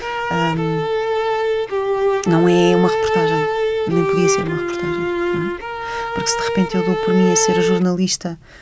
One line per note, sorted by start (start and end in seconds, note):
0.00 0.56 A#4
0.57 1.68 A4
1.69 2.25 G4
2.25 3.90 A4
3.90 4.45 G4
4.47 5.58 F4
5.60 6.70 A#4
6.70 7.81 A4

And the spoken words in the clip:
é? Um, não é uma reportagem. Nem podia ser uma reportagem, não é? Porque se de repente eu dou por mim a ser jornalista